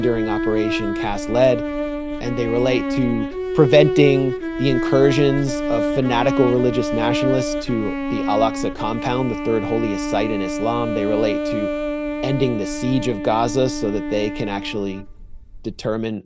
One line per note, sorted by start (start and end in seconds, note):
0.00 1.09 E4
1.13 2.22 D4
2.22 3.31 C#4
3.31 4.40 F#4
4.40 5.46 E4
5.46 6.00 D4
6.02 6.56 C#4
6.56 7.65 D4
7.66 8.75 C#4
8.78 15.05 D4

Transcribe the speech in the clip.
during Operation Cast Lead. And they relate to preventing the incursions of fanatical religious nationalists to the Al Aqsa compound, the third holiest site in Islam. They relate to ending the siege of Gaza so that they can actually determine,